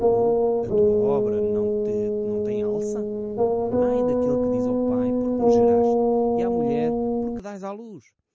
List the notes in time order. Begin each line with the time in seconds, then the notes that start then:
0.00 A#3
0.69 G#3
3.37 A#3
3.71 B3
5.39 A#3